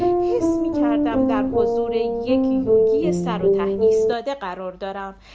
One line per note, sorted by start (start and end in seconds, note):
0.00 0.38 F4
0.40 0.73 E4
0.73 1.10 D4
1.13 1.50 C4
1.52 2.27 A#3
2.27 2.65 C4
2.65 3.01 A3
3.01 3.39 F3
3.41 3.78 G3
3.78 4.13 A3